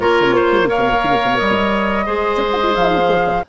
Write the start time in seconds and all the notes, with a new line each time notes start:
0.00 A#3 F4 A#4 C#5
0.35 C5
0.66 A#4 C#5 F5
1.37 G3 D#5
2.05 G#3 G#4 C5
2.75 F3 F5